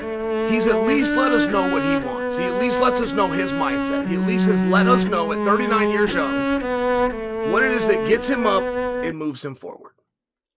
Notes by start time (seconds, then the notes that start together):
0.00 A3
0.99 D4
1.52 C#4
2.02 B3
3.04 C#4
4.04 F#3
5.07 G#3
6.11 C#4
6.60 B3
7.10 A3
8.14 B3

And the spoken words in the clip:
He's at least let us know what he wants. He at least lets us know his mindset. He at least has let us know at 39 years young what it is that gets him up and moves him forward.